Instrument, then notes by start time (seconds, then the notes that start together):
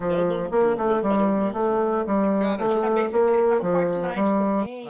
bassoon
0.00 F3
0.50 A#3
0.77 A3
1.02 G3
1.53 A3
2.06 G3
2.58 A3
3.12 A#3
3.61 F3
4.15 G3